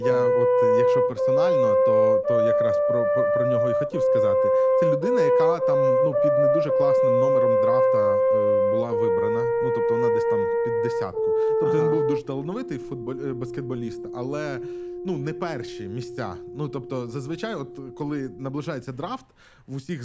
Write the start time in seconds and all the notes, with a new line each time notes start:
0.00 B4
1.16 C5
2.24 D5
3.92 C5
5.01 B4
5.58 C5
6.12 D5
6.68 C5
8.88 A#4
11.13 A4
12.24 F4